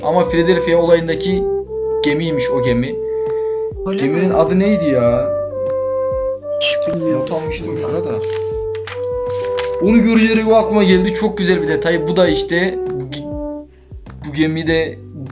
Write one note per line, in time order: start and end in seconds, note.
0.00 1.04 B4
1.06 1.65 G4
1.66 2.21 A4
2.21 2.81 B4
2.85 3.74 A4
3.74 4.61 G4
4.61 5.50 D5
5.50 6.39 C5
6.41 7.00 D5
7.00 7.28 C5
7.28 7.58 A#4
7.59 8.89 A4
8.89 10.08 B4
10.08 11.27 A4
11.29 11.88 G#4
11.89 12.18 A4
12.18 12.47 G4
12.47 13.07 F#4
13.09 13.68 D4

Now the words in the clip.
Ama Philadelphia olayındaki gemiymiş o gemi. Öyle Geminin mi? adı neydi ya? Hiç bilmiyorum. Not almıştım şurada. Onu o aklıma geldi. Çok güzel bir detay. Bu da işte bu, bu gemide